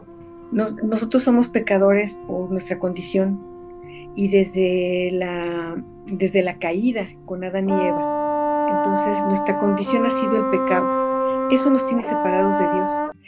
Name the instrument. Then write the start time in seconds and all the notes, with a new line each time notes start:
trombone
0.00 F4
7.68 D4
9.84 C4
12.03 D4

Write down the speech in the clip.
nosotros somos pecadores por nuestra condición y desde la, desde la caída con Adán y Eva. Entonces nuestra condición ha sido el pecado eso nos tiene separados de Dios